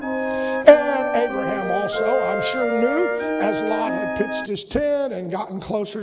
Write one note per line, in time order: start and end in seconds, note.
0.00 0.64 C4
0.00 0.64 D#4
0.00 0.65 C5
0.00 0.64 G#5
0.64 1.28 B3
0.64 1.29 D4
0.64 1.28 D5
0.64 1.91 G5
1.28 1.60 C4
1.28 1.93 G4
1.28 1.60 C5
1.60 1.92 A#3
1.60 2.57 D#5
1.91 2.57 A3
1.91 2.58 C5
1.91 3.19 F5
2.57 3.20 A#3
2.57 3.86 A#4
2.57 3.20 D5
3.19 3.84 D#4
3.19 4.46 D#5
3.19 3.83 G5
3.83 4.46 C4
3.83 4.46 D#4
3.83 4.46 G#5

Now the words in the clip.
And Abraham also, I'm sure, knew as Lot had pitched his tent and gotten closer